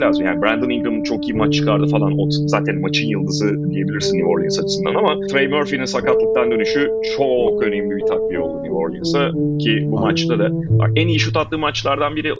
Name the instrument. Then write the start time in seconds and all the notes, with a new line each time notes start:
tuba
0.00 D4
1.34 D3
4.00 G3
6.01 A3
7.38 G#3
8.00 A3
8.34 C#4
8.67 F#3
9.00 E3
9.32 D3
9.99 E3
10.68 A2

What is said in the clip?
lazım. Yani Brandon Ingram çok iyi maç çıkardı falan. O zaten maçın yıldızı diyebilirsin New Orleans açısından ama Trey Murphy'nin sakatlıktan dönüşü çok önemli bir takviye oldu New Orleans'a ki bu Aynen. maçta da en iyi şut attığı maçlardan biri